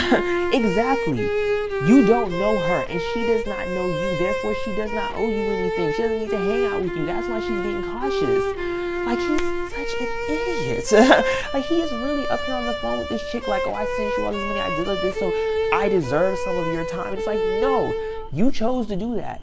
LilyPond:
\new Staff \with { instrumentName = "violin" } { \time 4/4 \tempo 4 = 105 f'4 ais'4 gis'4 g'4 | c''4 ais'4 c''2~ | c''8 ais'8 a'2 g'4 | f'2 g'4 f'4~ |
f'4 ais'2 c''4 | d''2.~ d''8 c''8 | b'4 cis''4 d''8 a'4. | b'2 a'2 | }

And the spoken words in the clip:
exactly. You don't know her and she does not know you. Therefore, she does not owe you anything. She doesn't need to hang out with you. That's why she's being cautious. Like he's such an idiot. like he is really up here on the phone with this chick, like, oh, I sent you all this money, I did like this, so I deserve some of your time. And it's like, no, you chose to do that.